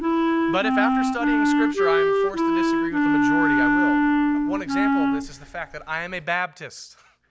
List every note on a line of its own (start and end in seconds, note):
0.00 0.58 E4
0.58 1.16 C4
1.18 1.74 D4
1.74 2.32 G4
2.33 2.90 E4
2.90 4.63 D4
4.65 5.22 C#4